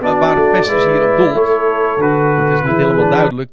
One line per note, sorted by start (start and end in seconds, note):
0.00 0.33 B3
0.00 0.67 D4
0.00 0.68 F#4
0.00 1.34 D5
0.35 0.66 A3
0.66 1.31 G#3
0.66 1.99 E4
0.66 1.32 B4
1.31 1.97 A3
1.31 2.64 A4
1.31 2.01 C#5
1.97 2.63 D3
1.97 2.65 F#4
1.97 3.31 B4
2.65 3.31 E3
2.65 2.98 E4
2.65 3.31 G#4
3.00 3.31 D4